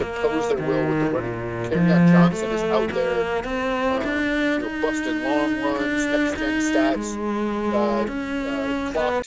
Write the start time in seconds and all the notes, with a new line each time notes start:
0.00 A#3
0.58 D#3
1.14 A#2
1.74 F3
2.31 A3
2.91 A#3
3.44 C4
4.04 D4
4.60 D#4
5.76 D4
6.35 D#4
6.95 G#3
8.07 C#4
8.95 B3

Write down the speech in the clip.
impose their will with the running. Kerryon Johnson is out there, um, you know, busting long runs, next gen stats. Uh, uh, clocked